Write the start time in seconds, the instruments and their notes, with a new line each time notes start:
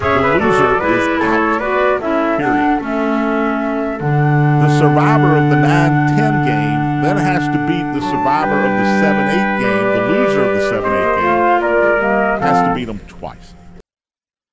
0.00 double bass C#4, clarinet G#4, trumpet C#5, flute E5
0.22 trumpet B4
0.39 double bass F#3, clarinet F#4, trumpet A4, flute D5
0.80 double bass G#3, clarinet E4, trumpet B4
1.19 double bass A3, trumpet A4, flute C#5
1.59 double bass B3, clarinet F#4, trumpet B4, flute D5
1.99 double bass C#4, clarinet E4, trumpet A4, flute E5
2.39 double bass D4, clarinet D4, flute F#5
2.80 double bass A3, clarinet C#4, flute E5
3.99 double bass D3, clarinet D4, flute F#5
8.00 double bass F#3, flute A5
8.40 double bass G3, trumpet B4, flute G5
9.60 clarinet G4, flute D5
10.79 double bass C4, trumpet C5, flute D#5
11.01 double bass A#3
11.19 double bass A3, clarinet F4, flute F5
11.58 double bass A#3, trumpet A#4, flute D5
11.81 double bass G#3
11.98 double bass G3, clarinet A#3, flute D#5
12.39 double bass F3, clarinet C4, trumpet A4, flute F5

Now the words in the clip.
The loser is out, period. The survivor of the 9 10 game then has to beat the survivor of the 7 8 game, the loser of the 7 8 game, has to beat them twice.